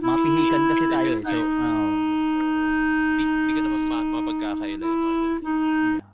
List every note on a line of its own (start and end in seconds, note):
0.00 1.20 E4
1.22 4.79 D#4
4.79 5.39 E4
5.41 5.99 D#4